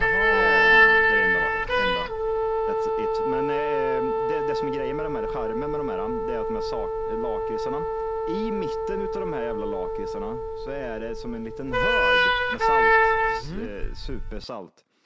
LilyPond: \new Staff \with { instrumentName = "oboe" } { \time 4/4 \tempo 4 = 143 a'1 | b'4 a'2.~ | a'1~ | a'1~ |
a'1~ | a'1~ | a'1 | b'2 a'2 | }